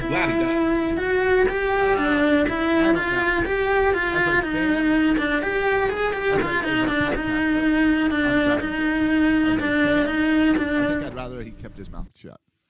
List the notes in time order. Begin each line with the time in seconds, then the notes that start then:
0.00 E4
0.97 F#4
1.48 G4
1.97 D4
2.49 E4
2.94 F4
3.45 G4
3.93 F4
4.42 D#4
5.18 D4
5.42 G4
5.89 G#4
6.13 G4
6.42 F4
6.63 D#4
6.87 D4
7.15 D#4
8.10 D4
8.60 D#4
9.59 D4
10.06 D#4
10.57 D4